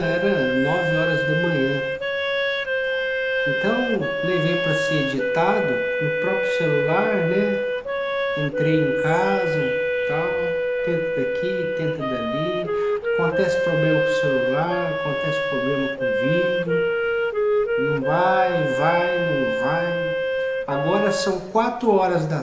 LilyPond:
\new Staff \with { instrumentName = "clarinet" } { \time 4/4 \tempo 4 = 90 c''2. cis''4 | c''2 cis''4.~ cis''16 b'16~ | b'2.~ b'8. cis''16~ | cis''8. b'2.~ b'16~ |
b'2 dis''4 gis'8 ais'8 | c''2 cis''2 | c''4 ais'4 gis'8 ais'8 c''4~ | c''2. cis''4 | }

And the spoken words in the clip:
era 9 horas da manhã. Então levei para ser editado no próprio celular, né? Entrei em casa, tal, tenta daqui, tenta dali, acontece problema com o celular, acontece problema com o vídeo, não vai, vai, não vai. Agora são 4 horas da